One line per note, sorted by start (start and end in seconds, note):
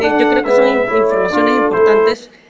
0.00 0.43 D4
0.00 0.44 F#5
0.06 0.46 A4
0.43 0.86 G#3
0.43 0.86 B3
0.43 0.88 B4
0.43 1.07 E5
0.86 1.30 A3
0.86 1.29 E4
0.86 1.30 C#5
1.09 1.71 D5
1.30 1.72 D4
1.30 1.72 F4
1.30 2.14 A4
1.71 2.14 A3
1.71 2.14 E4
1.71 2.14 C5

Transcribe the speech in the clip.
Eh, yo creo que son informaciones importantes